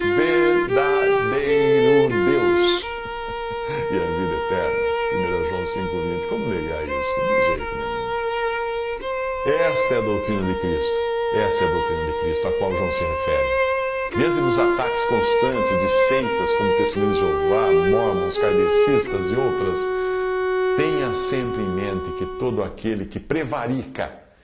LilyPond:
\new Staff \with { instrumentName = "violin" } { \time 4/4 \tempo 4 = 85 f'4 g'4 a'4 f'4 | ais'1~ | ais'4.~ ais'16 c''4 ais'4~ ais'16~ | ais'8. c''2 ais'4~ ais'16~ |
ais'2 c''2 | f'4 ais'4 c''4 ais'4 | g'2 gis'4 fis'4~ | fis'1 | }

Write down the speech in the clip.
verdadeiro Deus e a vida eterna. 1 João 5,20. Como negar isso? De jeito nenhum. Esta é a doutrina de Cristo. Essa é a doutrina de Cristo a qual João se refere. Diante dos ataques constantes de seitas como Testemunhos de Jeová, Mormons, Kardecistas e outras, tenha sempre em mente que todo aquele que prevarica